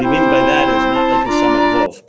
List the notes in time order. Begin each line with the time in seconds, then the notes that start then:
0.00 C3 E4 C5 G5
0.64 C4
0.94 A5
1.24 D4 F4 D5 A#5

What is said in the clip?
he means by that is not like in Samach Vov,